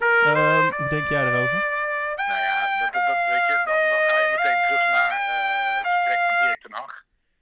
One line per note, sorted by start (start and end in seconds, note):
0.00 0.34 A#4
0.34 0.71 C5
0.71 2.17 D5
2.17 2.90 G5
2.93 3.66 F5
3.66 4.37 D#5
4.37 5.10 F5
5.10 5.83 G5
5.84 6.55 F5